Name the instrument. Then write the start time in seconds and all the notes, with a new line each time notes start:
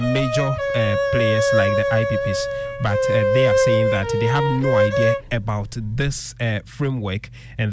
violin
0.00 D#5
0.57 C#5
2.88 C5
4.01 A#4
4.62 C5
4.90 C#5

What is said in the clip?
major uh, players like the IPPs, but uh, they are saying that they have no idea about this uh, framework and